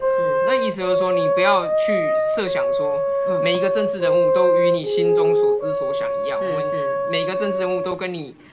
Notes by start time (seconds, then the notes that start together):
0.00 C5
0.80 C#5
1.60 D#5
2.43 C#5
3.99 C5
4.82 G#4
5.59 C#5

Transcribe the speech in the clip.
是，那意思就是说，你不要去设想说，每一个政治人物都与你心中所思所想一样。是是。每一个政治人物都跟你